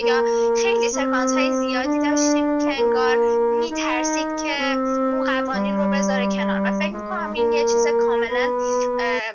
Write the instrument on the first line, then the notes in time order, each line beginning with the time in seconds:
bassoon
0.00 A#3
0.91 C4
1.83 D4
2.76 A#3
3.69 D#4
4.58 C4
5.53 G3
6.91 G#3
7.35 A#3
8.27 B3